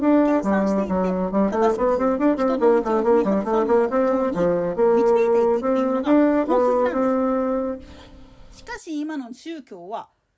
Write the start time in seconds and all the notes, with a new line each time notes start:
0.00 D4
0.43 G3
0.88 F#3
1.31 G3
1.51 A3
1.77 B3
1.98 C4
2.18 D4
2.36 C4
2.60 A#3
2.84 A3
3.03 A#3
3.24 G3
3.44 A3
3.67 A#3
3.90 C4
4.34 F3
4.76 A#3
5.60 C4
6.04 D4
6.47 B3
6.91 C4